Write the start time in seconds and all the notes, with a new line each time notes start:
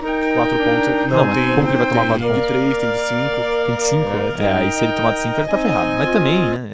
0.00 D#4 A#4
0.06 G5
0.57 D4
1.08 C4 C5 G#5
1.65 G5
2.19 A#3 A#4 D5 F5
4.38 D#4 D#5 G5
5.47 C4 D#4 G#5
6.02 F4